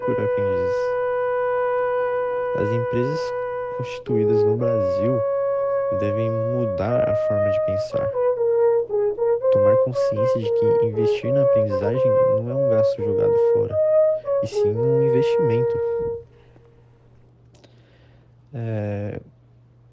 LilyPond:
\new Staff \with { instrumentName = "horn" } { \time 4/4 \tempo 4 = 118 b'1~ | b'1 | gis'4 cis''2.~ | cis''4. dis''2 cis''8 |
b'8 ais'4 gis'8 ais'8 c''4 cis''8 | c''8 ais'4 gis'8 cis''4 c''16 ais'16 c''8~ | c''8 cis''4 ais'4. dis''4 | cis''8 gis'8 ais'2. | }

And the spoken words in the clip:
por aprendizes. As empresas constituídas no Brasil devem mudar a forma de pensar. Tomar consciência de que investir na aprendizagem não é um gasto jogado fora, e sim um investimento. É,